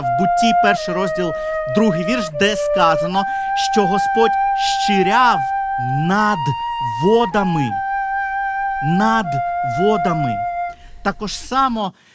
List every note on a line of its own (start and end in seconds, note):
0.00 0.76 F5
0.76 2.30 D#5
2.33 3.08 D5
3.08 6.15 G5
6.15 7.30 A#5
7.30 7.69 G#5
7.69 9.23 G5
9.23 10.77 F5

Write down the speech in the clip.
в бутті перший розділ, другий вірш, де сказано, що Господь щиряв над водами. Над водами. Також само